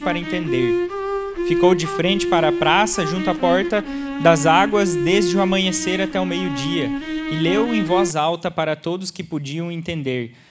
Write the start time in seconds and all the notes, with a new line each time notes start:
0.01 D4
0.21 D#4
0.46 F4
0.89 G4
1.36 F4
1.84 G4
2.03 F4
2.94 G4
3.16 D#4
3.38 C4
3.61 F4
3.73 D#4
3.83 C#4
4.72 F4
5.65 D#4
6.11 C#4
7.00 D#4
7.44 C#4
7.65 D#4
7.87 F4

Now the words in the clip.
para entender. Ficou de frente para a praça, junto à porta das águas, desde o amanhecer até o meio-dia, e leu em voz alta para todos que podiam entender.